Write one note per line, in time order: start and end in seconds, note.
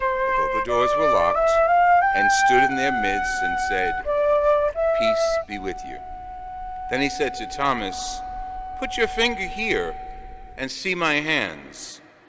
0.00 0.67 C5
0.67 1.35 D5
1.35 1.67 E5
1.67 2.01 F5
2.01 2.68 G5
2.68 4.03 F#5
4.04 4.71 D5
4.74 5.41 E5
5.41 10.63 F#5